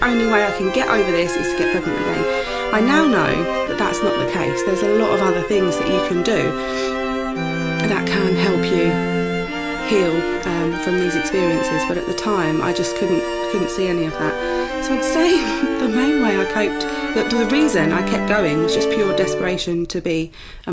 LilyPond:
<<
  \new Staff \with { instrumentName = "violin" } { \time 4/4 \tempo 4 = 98 f''4 g''4 gis''4 f''4~ | f''4 dis''4 d''4 c''4~ | c''4 d''4 e''2 | g''4 f''2.~ |
f''4. g''4 a''4 ais''8~ | ais''2. g''4~ | g''2 fis''8. g''16 fis''4~ | fis''4 e''4. d''4. | }
  \new Staff \with { instrumentName = "violin" } { \time 4/4 c''2. b'8 c''8 | d''4. c''8 ais'2 | gis'4 g'2.~ | g'4 a'2~ a'8 ais'8~ |
ais'2~ ais'8 c''4 d''8~ | d''1 | c''4 ais'8 a'2~ a'8 | b'2 a'2 | }
  \new Staff \with { instrumentName = "viola" } { \time 4/4 gis'4 g'4 f'4 gis'4 | g'2 f'2~ | f'4 d'4 c'2~ | c'2.~ c'8 d'8 |
dis'8 f'8 d'8 dis'2 f'8~ | f'2. g'8 f'8 | dis'4 e'4 d'2~ | d'2 cis'4 fis'4 | }
  \new Staff \with { instrumentName = "cello" } { \time 4/4 f'4 e'4 f'8 dis'8 d'8 c'8 | b8 g8 c'4 d'8 dis'8 f'4~ | f'4 b4 c'2 | e4 f2~ f8 ais8 |
c'8 d'8 ais8 dis'8 d'8 c'4 ais8~ | ais2. b4 | c'4 cis'4 d'4. cis'8 | b8 a8 g4 a4 d4 | }
>>